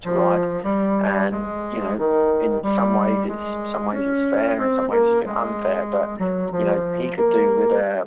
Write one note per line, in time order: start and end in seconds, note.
0.04 0.63 F3
0.63 1.28 G3
1.31 1.96 G#3
1.98 2.62 D#3
2.62 3.27 G3
3.27 3.92 G#3
3.92 4.57 C#4
4.57 4.90 C4
4.90 5.23 A#3
5.25 6.18 G#3
6.18 6.51 F#3
6.51 7.16 F3
7.16 7.81 A#3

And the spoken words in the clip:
to ride, and you know, in some ways it's some ways it's fair, in some ways it's a bit unfair. But you know, he could do with a